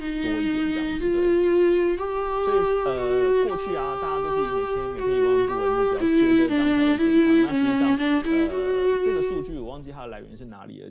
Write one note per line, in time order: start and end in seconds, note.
0.00 1.00 D#4
1.00 1.97 F4
1.97 2.97 G4
2.97 3.47 F#4
3.49 4.98 G4
4.98 5.47 F#4
5.47 5.97 G4
6.00 6.49 E4
6.49 6.98 D4
6.98 7.48 E4
7.48 7.97 C#4
7.97 8.22 D4
8.25 8.50 E4
8.50 9.50 F#4